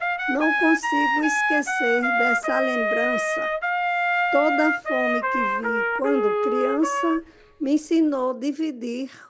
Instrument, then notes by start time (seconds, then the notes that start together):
trumpet
0.00 F5
0.18 F#5
0.40 G#5
0.82 A#5
1.22 G#5
1.65 F#5
2.02 F5
2.43 D#5
3.61 F5
4.84 D#5
5.22 C5
5.63 A#4
6.04 G#4
6.82 C#5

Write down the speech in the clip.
Não consigo esquecer dessa lembrança. Toda a fome que vi quando criança me ensinou a dividir